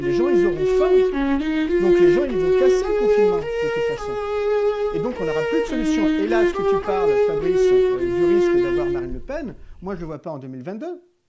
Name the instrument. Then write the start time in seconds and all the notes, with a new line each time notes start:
viola
0.00 F4
0.56 F#4
1.12 C#4
1.40 D#4
1.68 F4
2.30 F#4
2.84 G#4
3.41 A#4
3.97 G#4
5.15 A#4
5.68 D#4
6.28 F4
6.54 G4
6.83 G#4
7.41 F#4
7.97 F4